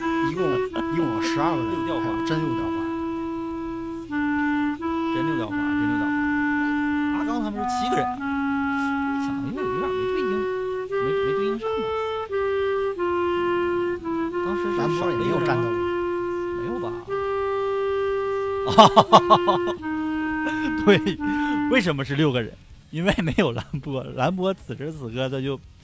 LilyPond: \new Staff \with { instrumentName = "clarinet" } { \time 4/4 \tempo 4 = 88 e'8 fis'8 e'2.~ | e'2 d'4 e'4 | d'2. b4 | cis'2 fis'2 |
g'4 a'4 g'4 f'4~ | f'8 e'8 f'2.~ | f'4 g'2. | f'4 dis'2 d'4 | }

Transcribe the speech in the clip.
一共 一共有十二个人，六吊花真六吊花。真六吊花，真六吊花。那阿刚他们是七个人啊，这么一想有点有点没对应，没没对应上啊。嗯，当时是少兰博也没了一个人吗有战斗啊，没有吧？啊，对，为什么是六个人？因为没有兰博，兰博此时此刻他就，